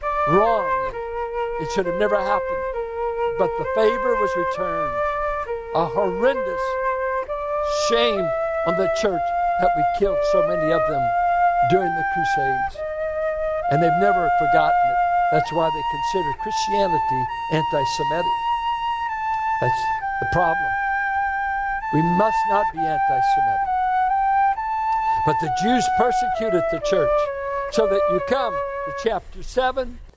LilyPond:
\new Staff \with { instrumentName = "flute" } { \time 4/4 \tempo 4 = 66 d''8 c''8 ais'4 c''4 ais'4 | c''4 d''4 ais'4 c''4 | d''4 e''4 f''4 d''8 dis''8 | f''4 g''4 dis''4 f''4~ |
f''4 ais''4 a''4 ais''4~ | ais''4 a''4 g''2 | a''4 g''4 fis''8 g''8 a''4 | fis''4 e''8 d''8 cis''8 d''8 cis''4 | }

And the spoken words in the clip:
wrongly. It should have never happened. But the favor was returned. A horrendous shame on the church that we killed so many of them during the Crusades. And they've never forgotten it. That's why they consider Christianity anti Semitic. That's the problem. We must not be anti Semitic. But the Jews persecuted the church. So that you come to chapter 7,